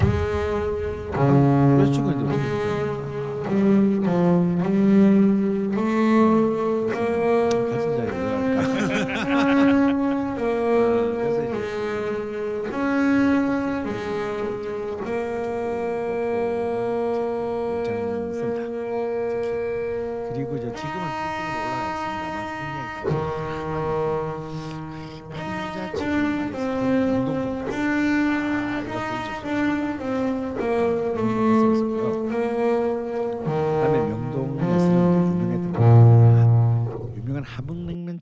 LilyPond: \new Staff \with { instrumentName = "double bass" } { \time 4/4 \tempo 4 = 52 gis4 cis4 gis4 g8 f8 | g4 a4 ais4 c'4 | cis'4 ais4 gis4 cis'4 | gis4 ais2.~ |
ais2 dis'2 | dis2 dis'8 d'8 c'4 | d'4 dis'8 d'8 c'8 ais8 a4 | ais4 dis4 f4 ais,4 | }